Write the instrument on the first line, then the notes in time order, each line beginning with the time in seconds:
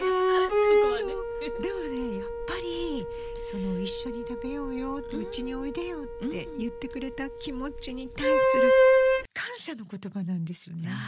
violin
0.00 F#4
0.50 G#4
0.96 A#4
8.21 C5